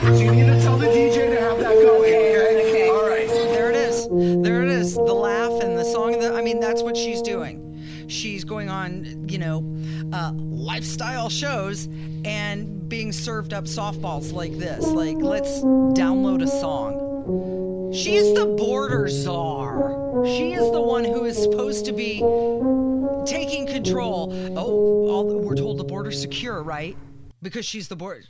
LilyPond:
\new Staff \with { instrumentName = "tuba" } { \time 4/4 \tempo 4 = 73 ais,4 ais4 a2 | ais4 f4 ais2~ | ais4 dis2.~ | dis1~ |
dis2 dis'8 cis'8 c'4 | cis'4 fis4 gis4 cis4 | cis'8 b8 ais4 gis4 ais8 c'8 | cis'4 fis4 gis4 cis4 | }